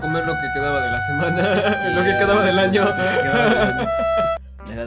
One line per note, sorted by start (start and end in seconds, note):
0.00 1.62 F#5
1.62 2.71 G5
2.74 3.83 F#5
3.83 4.37 E5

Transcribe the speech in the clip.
comer lo que quedaba de la semana, lo que quedaba del año. delicioso, lo que quedaba del año. Era